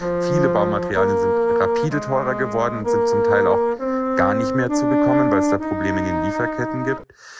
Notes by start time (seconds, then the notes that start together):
0.00 F3
0.94 A#3
1.90 G#3
2.83 A#3
3.78 C4
4.67 D4
5.59 D#4